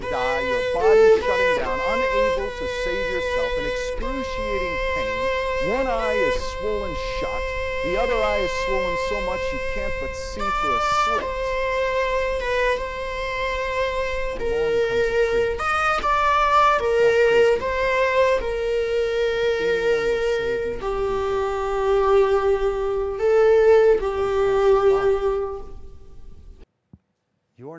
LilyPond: \new Staff \with { instrumentName = "viola" } { \time 4/4 \tempo 4 = 75 b'4 a'8 b'8 c''4 b'4~ | b'4 c''2~ c''8 b'8 | c''1~ | c''4 d''4 c''4. b'8 |
c''2 ais'4. dis''8 | d''4 ais'4 c''4 ais'4~ | ais'2 g'2~ | g'4 a'4 g'2 | }